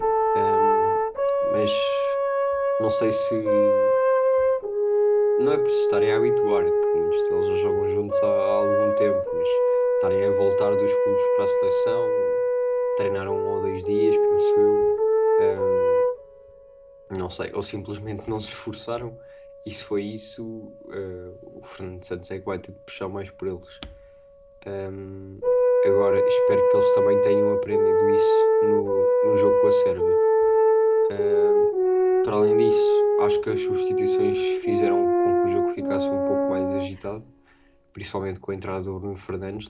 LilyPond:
\new Staff \with { instrumentName = "horn" } { \time 4/4 \tempo 4 = 52 a'4 cis''2 c''4 | gis'2. cis''4 | b'2.~ b'8 a'8 | gis'4 a'8 b'8 cis''2~ |
cis''1~ | cis''2 b'2 | a'4 b'4 a'4 gis'8 fis'8 | gis'4 fis'4 f'4 cis'4 | }